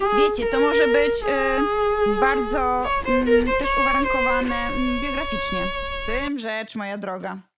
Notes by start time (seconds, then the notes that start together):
0.00 G#4
0.41 A#4
1.21 G#4
2.83 C#5
3.05 C5
3.25 A#4
3.46 C5
3.63 C#5
4.03 C5
4.48 C#5